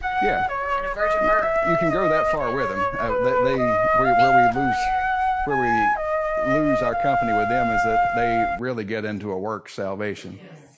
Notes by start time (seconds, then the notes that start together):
0.01 F#5
0.48 C#5
0.96 D#5
1.42 E5
1.89 D#5
2.38 C#5
3.08 B4
3.56 D#5
4.04 F5
4.53 F#5
5.48 G#5
5.95 D#5
6.91 F5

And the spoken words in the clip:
And a Yeah. and a virgin birth. you can go that far with them. Uh, they, they where, where we lose there. where we lose our company with them is that they really get into a work salvation.